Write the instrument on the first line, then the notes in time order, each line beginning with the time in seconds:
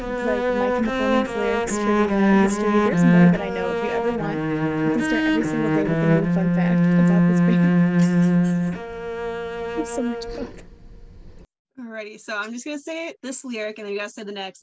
cello
0.00 B3
0.85 C4
1.25 A#3
1.70 G#3
2.09 G3
2.50 G#3
2.92 F3
3.36 A#3
4.19 D#3
4.98 D#4
5.43 D#3
5.87 E3
6.23 F3
8.74 A#3